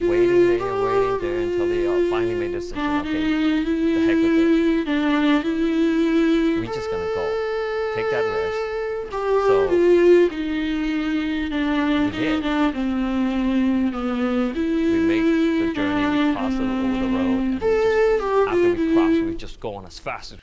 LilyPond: \new Staff \with { instrumentName = "viola" } { \time 4/4 \tempo 4 = 99 f'4 g'4 f'2~ | f'8 d'8 dis'4 e'2 | d'4 e'2 a'4~ | a'2. g'4 |
f'4 dis'2 d'4 | dis'8 d'8 c'2 b4 | e'2 d'4 c'4~ | c'4 a'4 g'8 f'8 e'4 | }